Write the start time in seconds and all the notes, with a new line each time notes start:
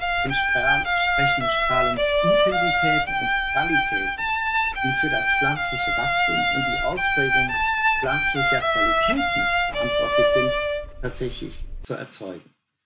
0.00 F5
0.29 G5
0.84 F5
1.40 E5
1.96 D5
2.51 F5
3.06 G5
4.17 A5
4.74 G5
5.55 F5
6.96 G5
7.48 A5
8.07 G5
8.35 F5
8.60 E5
9.16 F5
9.74 D5